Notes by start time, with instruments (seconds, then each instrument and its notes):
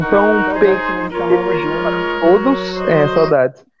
0.00 bassoon D#4, clarinet D#4, oboe F#4, flute A#4
0.53 oboe G#4, flute C5
1.10 bassoon A#3, clarinet F4, oboe A#4, flute C#5
1.67 bassoon G#3
2.21 bassoon F#3, clarinet F#4
2.75 oboe C5, flute D#5